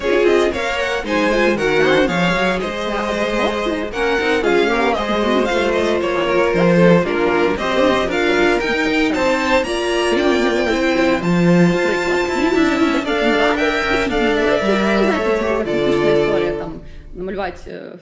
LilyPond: <<
  \new Staff \with { instrumentName = "violin" } { \time 4/4 \tempo 4 = 115 cis''8 dis''8 f''8 fis''8 gis''4 fis''4 | f''4 dis''2~ dis''8 fis''8~ | fis''8 f''4 dis''4 f''8 dis''8 cis''8~ | cis''8 c''4 ais'4 dis''4 f''8~ |
f''8 g''4 a''4 ais''4 g''8~ | g''4. a''2~ a''8~ | a''4 f''4 g''4 f''8 e''8~ | e''2 d''2 | }
  \new Staff \with { instrumentName = "violin" } { \time 4/4 gis'4 cis''4 c''4 ais'8 c''8 | cis''4 c''2~ c''8 ais'8~ | ais'8 gis'8 ais'8 c''2~ c''8 | ais'4 a'8 f'4 c''4 ais'8~ |
ais'4. c''4 d''4.~ | d''8 c''2.~ c''8 | e''4 d''4 e''4 d''4~ | d''4 cis''4 a'2 | }
  \new Staff \with { instrumentName = "viola" } { \time 4/4 f'4 ais'4 dis'8 f'8 fis'4 | gis'2.~ gis'8 cis'8 | dis'8 f'8 g'8 gis'8 fis'8 f'4.~ | f'4. d'4 g'4 f'8~ |
f'8 dis'2 f'4.~ | f'8 e'4 f'2~ f'8 | e'4 a'4 ais'4 a'4 | ais'4 a'8 g'8 f'2 | }
  \new Staff \with { instrumentName = "cello" } { \time 4/4 cis'8 c'8 ais4 gis4 dis4 | f8 fis8 gis2~ gis8 ais8 | c'8 cis'4 gis4 a4 ais8~ | ais8 f4 ais4 c'4 d'8~ |
d'8 dis'4 c'4 ais4.~ | ais8 c'4 f4 f'4 e'8 | d'8 cis'8 d'4. cis'8 d'4 | g4 a4 d2 | }
>>